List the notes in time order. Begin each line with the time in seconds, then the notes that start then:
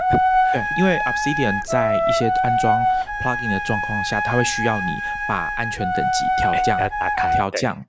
0.00 F#5
0.54 G#5
1.68 E5
2.20 F#5
3.06 G#5
5.77 F#5
6.90 G#5
7.15 F#5